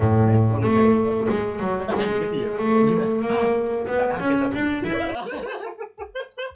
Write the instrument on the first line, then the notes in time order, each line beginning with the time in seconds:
double bass
0.00 A2
0.62 A3
1.29 G#3
1.59 F#3
1.95 G#3
2.58 A3
3.21 A#3
3.86 B3
4.19 C#4
4.54 D4
4.84 E4